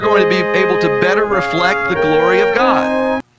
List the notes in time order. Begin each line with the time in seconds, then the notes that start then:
0.00 G#3 G#4 C5 D#5
1.29 C#4 C#5 F5
1.93 A#3 A#4 G5
2.54 C4 D#4 C5 G#5